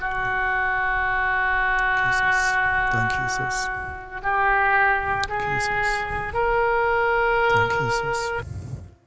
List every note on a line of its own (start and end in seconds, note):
0.00 4.21 F#4
4.22 5.28 G4
5.28 6.33 G#4
6.33 8.43 A#4